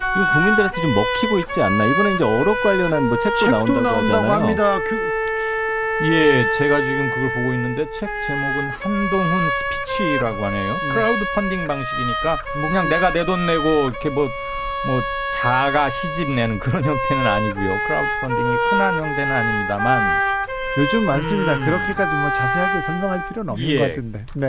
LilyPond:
\new Staff \with { instrumentName = "oboe" } { \time 4/4 \tempo 4 = 82 fis'4 b'4 cis''4 b'4 | ais'4 b'4 a'2~ | a'2. gis'4 | cis''4. c''8 cis''2 |
dis''4 cis''4 dis''4 cis''4~ | cis''2. c''4 | gis'4 ais'4 gis'4 g'4 | c''4 ais'8 gis'8 g'2 | }